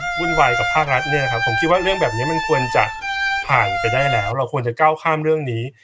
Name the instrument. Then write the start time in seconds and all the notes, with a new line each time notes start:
violin
0.00 F5
0.87 G5
1.74 A5
3.01 G5
3.48 F5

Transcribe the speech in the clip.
วุ่นวายกับภาครัฐเนี่ยนะครับผมคิดว่าเรื่องแบบนี้มันควรจะผ่านไปได้แล้ว เราควรจะก้าวข้ามเรื่องนี้